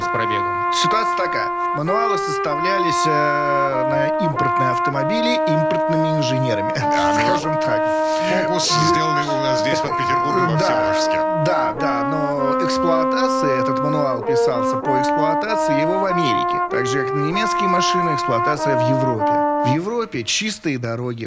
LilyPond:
\new Staff \with { instrumentName = "trombone" } { \time 4/4 \tempo 4 = 97 f'2. g'4 | f'2 dis'4 f'4 | dis'2. d'4 | dis'2 f'4 dis'4 |
f'4 dis'2 cis'4 | c'2. ais8 c'8 | d'4 dis'4 f'4 g'4 | f'2 dis'4 d'4 | }